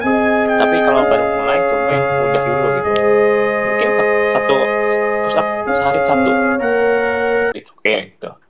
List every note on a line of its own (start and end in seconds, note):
0.00 0.97 C4
0.00 6.59 G#4
0.00 1.43 D#5
0.00 0.47 G#5
0.47 0.94 G5
0.96 1.90 C#4
0.96 2.83 F5
1.43 2.84 C#5
1.90 2.84 C#3
2.83 5.66 G#3
2.83 5.66 C5
2.83 5.64 D#5
5.66 6.12 C#4
5.66 7.52 C#5
5.66 6.60 F5
6.12 6.59 C4
6.59 7.52 A#3
6.59 7.52 A#4
6.59 7.52 F#5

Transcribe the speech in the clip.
Tapi kalau baru mulai coba yang mudah dulu gitu. Mungkin satu push up sehari satu it's okay gitu.